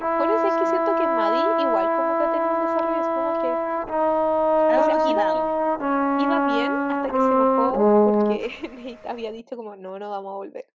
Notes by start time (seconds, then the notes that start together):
0.00 E4
3.88 D#4
5.79 C#4
7.09 C4
7.75 G#3